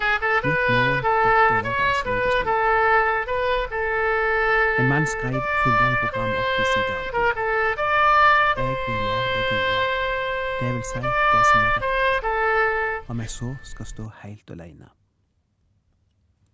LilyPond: \new Staff \with { instrumentName = "oboe" } { \time 4/4 \tempo 4 = 147 gis'8 a'8 b'4. a'4. | cis''4 b'4 a'2 | b'4 a'2.~ | a'4 d''2 c''4~ |
c''4. ais'8 a'4 d''4~ | d''4 c''2.~ | c''2. d''4~ | d''4 c''4 a'2 | }